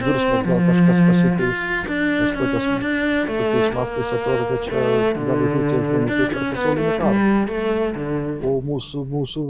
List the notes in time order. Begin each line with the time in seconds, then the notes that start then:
0.00 C4
0.44 F3
1.38 F4
1.87 D4
2.34 C#4
2.81 D4
3.27 A3
3.72 A#3
4.70 A3
5.15 D3
6.07 D4
6.33 C#4
6.55 B3
6.76 A3
7.02 G3
7.47 A3
7.95 D3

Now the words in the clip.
virsmas, gal kažkas pasikeis, nes tokias, tokiais mastais atrodo, kad čia gali žūti tiek žmonių kaip per pasaulinį karą. O mūsų, mūsų